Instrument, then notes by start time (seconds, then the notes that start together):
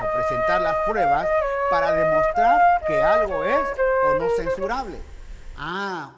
flute
0.00 D#5
0.95 F5
1.20 D#5
1.41 C#5
1.85 D#5
2.33 F5
2.81 D#5
3.29 C#5
3.77 C5
4.19 A#4
4.44 C5
4.59 C#5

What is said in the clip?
o presentar las pruebas para demostrar que algo es o no censurable. Ah,